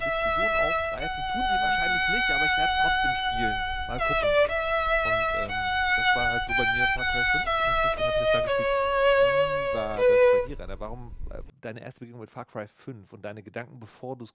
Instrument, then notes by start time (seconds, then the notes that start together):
violin
0.00 E5
0.98 F#5
3.98 E5
4.22 D5
4.48 E5
5.48 F#5
6.48 G5
6.97 F#5
7.45 E5
7.97 D#5
8.46 C#5
9.96 B4